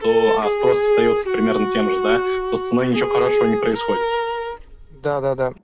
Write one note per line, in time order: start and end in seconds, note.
0.00 0.42 A4
0.43 1.25 G#4
1.25 2.92 F#4
2.93 3.74 G#4
3.74 4.57 A#4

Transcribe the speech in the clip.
то а спрос остается примерно тем же, да, то с ценой ничего хорошего не происходит. Да, да, да.